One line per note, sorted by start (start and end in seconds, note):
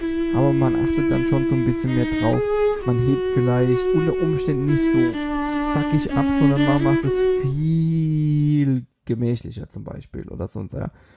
0.00 1.87 E4
1.87 2.32 D#4
2.32 2.79 G#4
2.82 4.68 F#4
4.68 5.13 E4
5.13 6.07 D4
6.10 6.56 C#4
6.56 6.79 D4
6.80 7.03 E4
7.04 7.50 F#4